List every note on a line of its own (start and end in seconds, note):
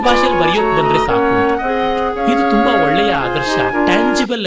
0.00 0.53 B3
0.00 0.54 F4
0.00 0.29 D5
0.00 0.56 G#5
0.30 0.42 C#5
0.42 0.55 D5
0.54 1.07 A3
0.54 1.06 F#4
0.54 0.83 C#5
0.54 1.09 A#5
0.83 1.08 D#5
1.06 1.60 A#3
1.06 1.59 C#4
1.06 1.57 C#5
1.06 2.15 F#5
1.57 2.14 C4
1.57 2.10 D#5
1.64 3.49 G#4
2.14 3.19 C#4
2.14 3.19 C#5
2.14 3.19 F5
3.19 3.45 F4
3.19 3.72 C5
3.19 4.25 G#5
3.45 3.72 D#4
3.45 3.72 G4
3.72 4.25 D4
3.72 4.25 F4
3.72 4.25 A#4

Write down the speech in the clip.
ಭಾಷೆಯಲ್ಲಿ ಬರೆಯೋಕೆ ಬಂದರೆ ಸಾಕು ಅಂತ. ಇದು ತುಂಬ ಒಳ್ಳೆಯ ಆದರ್ಶ ಟ್ಯಾಂಜಿಬಲ್